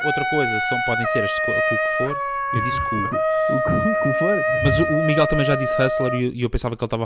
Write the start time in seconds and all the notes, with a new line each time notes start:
0.00 F#5
1.03 D#5
2.09 C#5
3.12 D#5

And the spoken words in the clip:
Outra coisa são, podem ser as com o que for eu disse cu. o que for. Mas o, o, Miguel também já disse hustler e eu, eu pensava que ele estava